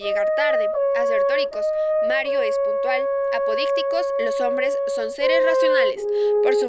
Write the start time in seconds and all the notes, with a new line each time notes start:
0.00 D#5
0.74 C#5
1.51 D#5
2.24 C#5
5.20 C5
5.96 G#4